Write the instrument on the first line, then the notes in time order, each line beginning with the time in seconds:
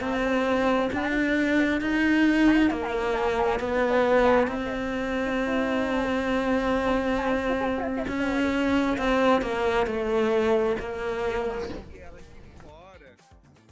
cello
0.00 C4
0.92 D4
1.81 D#4
2.70 A#3
3.59 B3
4.47 C4
8.08 C#4
8.97 C4
9.42 A#3
9.86 A3
10.80 A#3